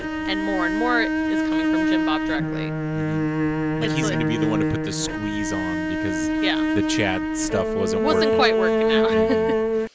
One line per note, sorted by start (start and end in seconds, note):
0.00 2.39 D#4
2.39 5.09 D#3
5.09 7.49 D#4
7.49 9.87 A3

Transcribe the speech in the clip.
and more and more is coming from Jim Bob directly. hmm Like It's he's like- going to be the one to put the squeeze on because Yeah. the Chad stuff wasn't wasn't working. quite working out. Mhm.